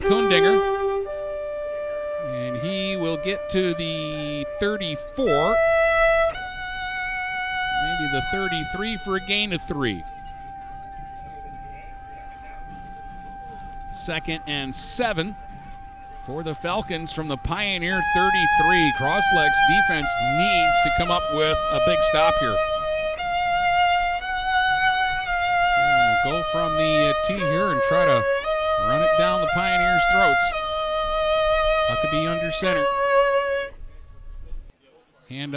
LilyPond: \new Staff \with { instrumentName = "violin" } { \time 4/4 \tempo 4 = 57 g'4 d''2.~ | d''4 e''4 fis''2~ | fis''4 g''2.~ | g''1~ |
g''4 gis''4 g''4 f''4 | dis''2 f''4 fis''4 | f''4 dis''4 cis''4 dis''4 | f''4 dis''2 cis''4 | }